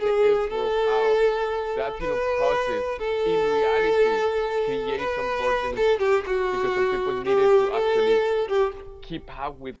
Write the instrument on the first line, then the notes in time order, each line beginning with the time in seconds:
violin
0.00 G#4
0.49 A4
2.00 B4
2.98 A4
4.97 B4
5.76 A4
5.99 G4
6.26 F#4
7.24 G4
7.72 A4
8.47 G4